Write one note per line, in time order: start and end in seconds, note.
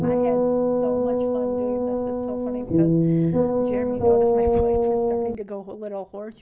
0.00 2.67 B3
2.70 3.32 E3
3.32 3.99 B3
4.00 5.33 A#3